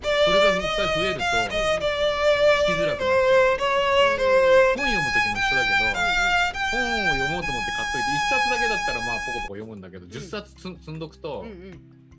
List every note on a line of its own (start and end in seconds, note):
0.03 0.59 D5
0.59 1.18 D#5
1.18 1.48 F5
1.50 1.80 D#5
1.80 2.98 D5
2.98 3.58 C5
3.58 4.17 C#5
4.17 4.77 C5
4.77 5.34 G#5
5.34 5.94 G5
5.94 6.53 F5
6.53 7.41 G5
7.41 9.48 G#5